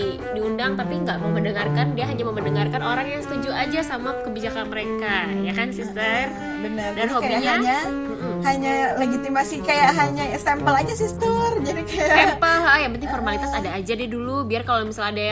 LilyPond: \new Staff \with { instrumentName = "double bass" } { \time 4/4 \tempo 4 = 150 c'8 b8 a8 g8 f4 e4 | d4 a,4 d4 d'4 | cis'4 d'4 b4 c'4 | a4 g2 c'4 |
d'4 dis'4 gis4. cis'8~ | cis'8 f4 ais4 cis'4 gis8 | fis8 f8 cis8 gis4 cis8 dis8 f8 | g8 dis8 gis2. | }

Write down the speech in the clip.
diundang, tapi nggak mau mendengarkan, dia hanya mau mendengarkan orang yang setuju aja sama kebijakan mereka, ya kan sister? Ah, bener. Dan Jadi hobinya? hanya Mm-mm. hanya legitimasi kayak hanya stempel aja sister. Jadi kayak Sampel, ah, yang penting formalitas ada aja deh dulu biar kalau misalnya ada